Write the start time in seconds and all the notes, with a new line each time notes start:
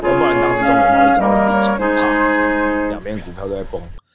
0.00 C#3 F4 G#4 C#5
0.58 C#4 F5
1.18 G3 A#3 A#4 D#5
1.51 C#5
1.78 G#3 D#4 G#4 C5